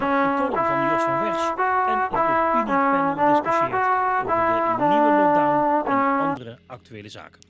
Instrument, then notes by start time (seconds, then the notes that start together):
trombone
0.00 C#4
0.55 E4
1.57 F#4
2.15 E4
2.67 C#4
3.17 D4
3.44 E4
3.72 F#4
4.28 E4
4.79 D4
5.86 C#4